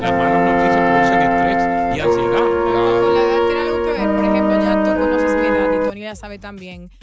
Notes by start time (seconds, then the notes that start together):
0.00 F3 C4 A4 F5
1.98 A#3 F4 A#4 C#5
3.96 G3 D#4 D#5
4.95 G#3 G#4 B4